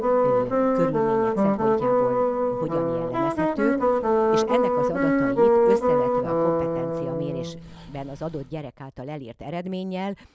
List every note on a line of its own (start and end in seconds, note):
0.00 0.44 B3
0.49 0.92 C4
0.92 1.35 A3
1.35 1.57 G3
1.57 1.78 A3
1.78 2.67 B3
2.67 3.11 E3
3.13 3.35 E4
3.36 3.56 D#4
3.56 3.78 C#4
3.79 4.01 B3
4.01 4.46 A3
4.46 4.91 B3
4.93 5.35 C#4
5.35 5.79 A#3
5.79 6.23 B3
6.23 7.56 E3